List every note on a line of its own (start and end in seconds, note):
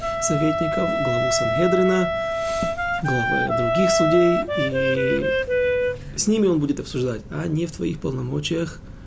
0.00 2.76 E5
2.76 3.00 F5
3.03 3.48 G5
3.48 4.44 E5
4.47 4.71 D5
4.71 4.95 C5
4.95 5.19 B4
5.20 5.45 C5
5.47 5.95 B4